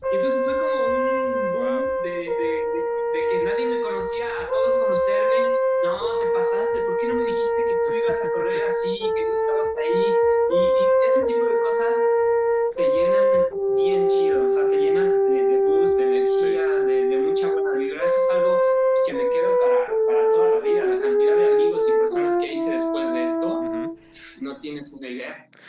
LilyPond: \new Staff \with { instrumentName = "horn" } { \time 4/4 \tempo 4 = 80 c''2. ais'4~ | ais'2 c''2 | ais'1 | a'4 ais'4 c''4 ais'4~ |
ais'4 c''4 g'2~ | g'1 | c''4. b'4 a'4 gis'16 fis'16 | gis'4 a'8 f'8 e'2 | }